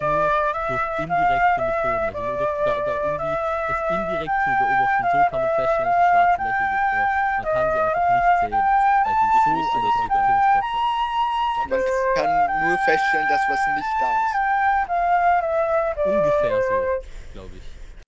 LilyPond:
\new Staff \with { instrumentName = "flute" } { \time 4/4 \tempo 4 = 113 d''4 e''4 f''4 e''4 | d''2 e''2 | g''4. f''8 e''4 f''4 | g''2 dis''4 f''4 |
g''4 a''4 ais''4 g''4 | ais''2 c''4 f''8 g''8~ | g''2 a''4 g''4 | f''4 e''4 d''4 c''4 | }